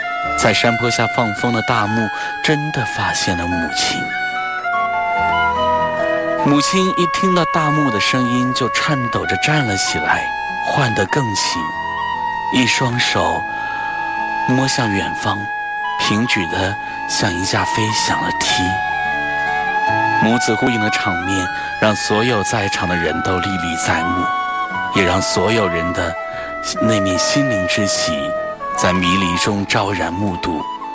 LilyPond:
\new Staff \with { instrumentName = "trumpet" } { \time 4/4 \tempo 4 = 65 f''4. fis''8 gis''2 | fis''4 f''4 dis''4 cis''4~ | cis''2 fis''4 gis''4 | ais''2 gis''2~ |
gis''2. ais''4 | gis''2 fis''4 gis''4~ | gis''4 fis''2 e''4~ | e''4 dis''2 cis''4 | }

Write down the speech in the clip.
在山坡下放风的大木真的发现了母亲。母亲一听到大木的声音，就颤抖着站了起来，唤得更紧，一双手摸向远方，平举的像一架飞翔的梯。母子呼应的场面，让所有在场的人都历历在目，也让所有人的那面心灵之喜，在迷离中昭然目睹，